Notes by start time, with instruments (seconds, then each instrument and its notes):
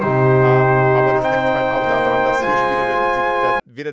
0.00 double bass C3, trombone D#4, flute G4, trumpet C5
1.17 double bass C4, flute C5
1.23 trumpet G5
1.84 double bass A#3
2.40 double bass G#3, trombone F4, trumpet G#5